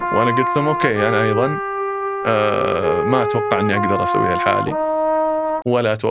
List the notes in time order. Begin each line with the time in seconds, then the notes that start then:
0.00 F4
0.95 G4
2.81 G#4
3.73 F4
4.69 D#4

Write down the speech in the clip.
وأنا قلت لهم okay أنا أيضا آه، ما أتوقع إني أقدر أسويها لحالي. ولا أتو...